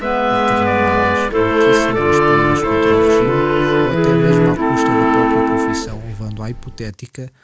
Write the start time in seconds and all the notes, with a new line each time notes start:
0.00 G#3 B3 B4 E5
0.65 D5
1.30 A3 E4 A4 C5
1.94 D3 F4 D5
2.60 A3 E4 C5
2.98 B4
3.25 D3 F4
3.90 E3 E4 G#4
4.24 D4
4.54 A3 C4 E4 A4